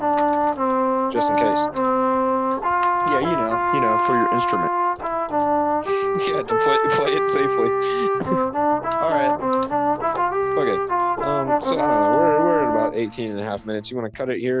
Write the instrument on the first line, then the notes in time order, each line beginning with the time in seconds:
trombone
0.00 D4
0.56 C4
1.13 D4
1.73 C4
2.63 F4
3.23 E4
3.50 F4
5.02 E4
5.30 D4
5.85 G4
6.48 A4
7.05 G4
8.25 C4
8.52 D4
8.83 E4
9.09 D4
9.40 C4
9.69 D4
10.01 E4
10.16 F4
10.31 G4
10.89 F4
11.19 E4
11.46 D4
11.63 C4
11.76 D4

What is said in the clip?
just in case. Yeah, you know, you know, for your instrument. yeah, to play play it safely. All right. Okay. Um, so I don't know. We're we're at about 18 and a half minutes. You want to cut it here?